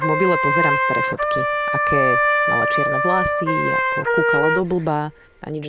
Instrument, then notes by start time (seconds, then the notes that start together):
trumpet
0.00 C5
1.18 D5
3.46 C5
4.05 A#4